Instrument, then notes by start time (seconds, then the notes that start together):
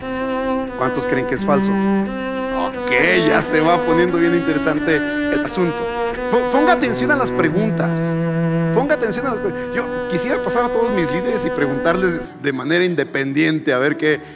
cello
0.01 C4
0.68 B3
1.38 G3
2.05 C4
2.74 B3
3.06 A3
3.42 B3
4.08 C#4
4.78 D4
5.46 A#3
6.15 B3
6.80 B2
7.50 E3
8.85 B3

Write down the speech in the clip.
¿Cuántos creen que es falso? Ok, ya se va poniendo bien interesante el asunto. Ponga atención a las preguntas. Ponga atención a las preguntas. Yo quisiera pasar a todos mis líderes y preguntarles de manera independiente a ver qué,